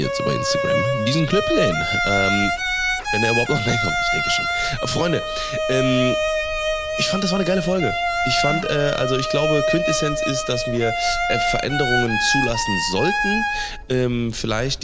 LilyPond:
\new Staff \with { instrumentName = "violin" } { \time 4/4 \tempo 4 = 139 cis''2. dis''4 | f''2 fis''4 gis''4 | f''2. dis''4~ | dis''1~ |
dis''2 f''2 | dis''1~ | dis''4 f''2 fis''4 | gis''4 ais''4 gis''2 | }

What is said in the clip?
jetzt über Instagram diesen Clip sehen. Ähm, wenn er überhaupt online kommt, ich denke schon. Aber Freunde, ähm, ich fand, das war eine geile Folge. Ich fand, äh, also ich glaube, Quintessenz ist, dass wir äh, Veränderungen zulassen sollten. Ähm, vielleicht